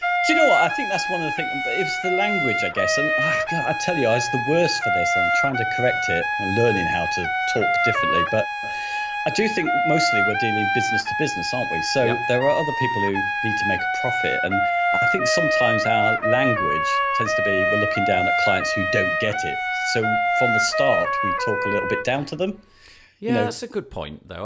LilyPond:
\new Staff \with { instrumentName = "trumpet" } { \time 4/4 \tempo 4 = 87 f''4 gis''4 fis''4 f''4 | dis''4 gis''2 f''4 | fis''4 gis''4. fis''8 f''8 cis''8 | gis''2 f''4 g''4 |
gis''2 ais''4 gis''4 | fis''4 f''4 dis''4 f''8 dis''8 | cis''4 dis''4 f''4 dis''4 | fis''4 f''4 dis''8 cis''8 b'4 | }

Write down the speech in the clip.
Do you know what? I think that's one of the things. But it's the language, I guess. And oh God, I tell you, I was the worst for this. I'm trying to correct it and learning how to talk differently. But I do think mostly we're dealing business to business, aren't we? So Yep. there are other people who need to make a profit. And I think sometimes our language tends to be we're looking down at clients who don't get it. So from the start, we talk a little bit down to them. Yeah, know- that's a good point, though.